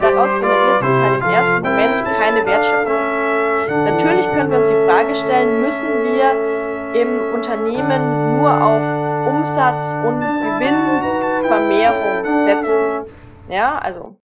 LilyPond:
<<
  \new Staff \with { instrumentName = "trumpet" } { \time 4/4 \tempo 4 = 147 d''8 c''8 d''4 c''4 f''4 | g''4 a''4 f''4 e''4~ | e''4 fis''2 e''4~ | e''1~ |
e''2. fis''4~ | fis''1~ | fis''4 a''2 ais''8 a''8 | g''2 fis''4 e''4 | }
  \new Staff \with { instrumentName = "horn" } { \time 4/4 c''4 b'4 g'4 a'4 | ais'4 a'2.~ | a'1~ | a'1~ |
a'1~ | a'1~ | a'2 d''8 c''8 b'4~ | b'4 a'2. | }
  \new Staff \with { instrumentName = "trombone" } { \time 4/4 g'4 f'4 e'4 f'4 | e'2 d'4 cis'4~ | cis'4 d'2 cis'4~ | cis'1~ |
cis'2. d'4~ | d'1~ | d'4. e'8 fis'2 | e'2 d'4 cis'4 | }
  \new Staff \with { instrumentName = "tuba" } { \time 4/4 g2 c4 f4 | c'4 cis'4 d'4 a4~ | a4 d8 e8 fis8 d8 a4~ | a1~ |
a2. d4~ | d1~ | d4 d'2 dis'4 | e'4 cis'4 d'4 a4 | }
>>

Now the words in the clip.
daraus generiert sich halt im ersten Moment keine Wertschöpfung. Natürlich können wir uns die Frage stellen, müssen wir im Unternehmen nur auf Umsatz und Gewinnvermehrung setzen? Ja, also